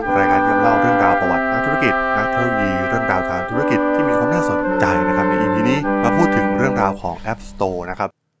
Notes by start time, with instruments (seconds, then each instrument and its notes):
0.00 bassoon B3, clarinet D4, oboe G4, flute G5
0.62 flute F5
1.19 bassoon C4, clarinet C4, flute E5
3.50 bassoon B3, clarinet D4, flute D5
4.63 bassoon F#3, oboe A4, flute C5
5.82 bassoon G3, oboe G4, flute B4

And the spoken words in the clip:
รายการที่จะมาเล่าเรื่องราวประวัตินักธุรกิจ นักเทคโนโลยีเรื่องราวทางธุรกิจที่มีความน่าสนใจนะครับใน EP นี้มาพูดถึงเรื่องราวของ App Store นะครับ